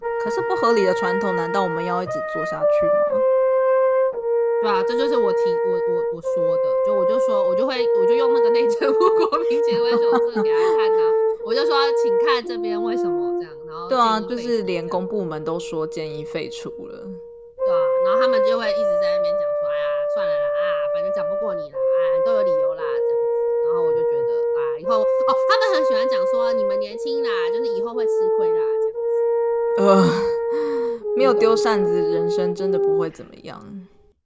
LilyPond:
\new Staff \with { instrumentName = "horn" } { \time 4/4 \tempo 4 = 58 ais'2 dis''8 d''8 c''4 | ais'2 c''4. ais'8~ | ais'8 a'8 ais'4 a'4 ais'4 | f'4 ais'2.~ |
ais'4 c''4 d''2~ | d''4 c''4 ais'2 | c''2 ais'4 a'4 | ais'2 gis'4. g'8 | }